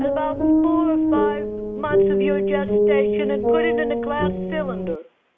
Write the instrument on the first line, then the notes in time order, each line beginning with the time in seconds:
tuba
0.00 C#4
0.39 D#4
1.13 G#3
1.91 G3
2.67 G#3
3.43 A#3
4.19 F#3